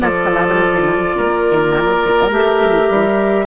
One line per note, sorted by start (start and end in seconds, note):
0.00 1.16 F3
0.00 2.31 F4
0.00 1.16 A4
0.00 2.30 D5
1.16 2.31 A#3
1.16 3.45 A#4
2.31 2.89 A3
2.31 3.45 G4
2.31 3.45 E5
2.89 3.45 G3